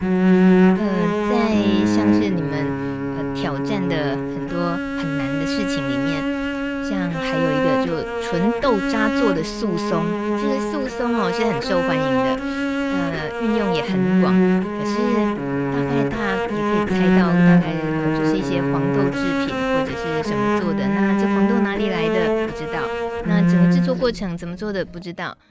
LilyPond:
\new Staff \with { instrumentName = "cello" } { \time 4/4 \tempo 4 = 80 fis4 gis4 gis,4 cis4~ | cis2 cis'2~ | cis'4. c'4 ais4 cis'8~ | cis'8 gis2 ais4 c'8~ |
c'8 cis'4 ais4 fis4 gis8~ | gis8 cis4 ais8 gis8 fis8 f8 dis8~ | dis8 cis4 cis'8 c'8 ais8 gis8 g8~ | g4 a4 ais4 f4 | }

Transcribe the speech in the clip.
嗯、呃，在像是你们。呃，挑战的很多很难的事情里面，像还有一个就纯豆渣做的素松，其实素松哦是很受欢迎的，呃，运用也很广。可是大概大家也可以猜到，大概呃就是一些黄豆制品或者是什么做的。那这黄豆哪里来的不知道，那整个制作过程怎么做的不知道。